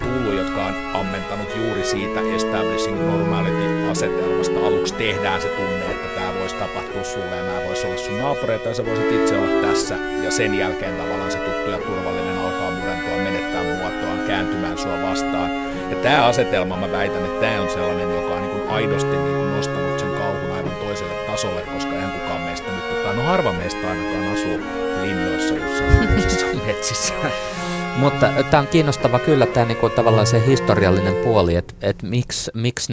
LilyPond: <<
  \new Staff \with { instrumentName = "violin" } { \time 4/4 \tempo 4 = 61 e''4. dis''8 cis''4 b'4 | a'4 e''2 dis''4~ | dis''4 e''4 fis''4 e''4 | fis''2. f''4 |
fis''4 dis''2 cis''4~ | cis''4 dis''4 f''4 fis''4 | gis''4 fis''4 f''4 dis''4 | f''4 dis''4 cis''4 c''4 | }
  \new Staff \with { instrumentName = "viola" } { \time 4/4 cis''4 b'4 a'4 gis'4 | fis'4 b'4 cis''4 b'4~ | b'4 a'8 g'8 fis'4 b'4 | cis''4 b'8. a'16 gis'2 |
ais'4 gis'2.~ | gis'4 c''4 cis''2 | c''4 ais'4 gis'8 ais'8 c''4 | cis''4 c''4. ais'4 a'8 | }
  \new Staff \with { instrumentName = "cello" } { \time 4/4 gis'4. fis'8 e'4. dis'8 | cis'4 b4 fis'2~ | fis'4 e'4 d'2 | cis'4 d'4 dis'4 cis'4~ |
cis'4 c'2 f'4~ | f'4 gis'2 ais'4 | dis'4 cis'8 dis'8 f'8 fis'8 gis'4~ | gis'4. fis'8 f'2 | }
  \new Staff \with { instrumentName = "double bass" } { \time 4/4 cis'4 gis4 a4 e4 | fis4 gis4 ais4 b4~ | b4 cis'4 d'4 gis4 | ais4 b4 c'4 cis'4 |
fis4 gis2 cis4~ | cis4 gis4 cis'8 c'8 ais4 | gis4 ais8 c'8 cis'4 gis8 fis8 | f8 cis8 gis4 ais8 ais,8 f4 | }
>>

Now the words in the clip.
tullut, jotka on ammentanut juuri siitä establishing normality-asetelmasta. Aluksi tehdään se tunne, että tämä voisi tapahtua sulle ja nämä voisi olla sun naapureita ja sä voisit itse olla tässä ja sen jälkeen tavallaan se tuttu ja turvallinen alkaa murentua, menettää muotoaan, kääntymään sua vastaan. Ja tämä asetelma, mä väitän, että tämä on sellainen, joka on niin kuin aidosti niin kuin nostanut sen kauhun aivan toiselle tasolle, koska eihän kukaan meistä nyt, tai no harva meistä ainakaan asuu linnoissa, jos jossain tuommoisissa metsissä. Mutta tämä on kiinnostava kyllä tämä niinku, tavallaan se historiallinen puoli, että et miksi, miksi